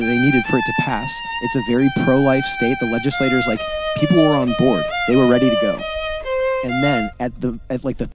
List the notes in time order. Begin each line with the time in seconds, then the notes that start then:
0.00 G5
0.44 A5
0.89 A#5
1.78 G5
3.10 F5
3.56 D#5
3.99 D5
4.47 D#5
4.90 F5
5.10 D#5
5.33 D5
5.78 D#5
6.23 C5
6.67 F5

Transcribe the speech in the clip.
they needed for it to pass. It's a very pro life state. The legislators, like, people were on board, they were ready to go. And then at the at like the,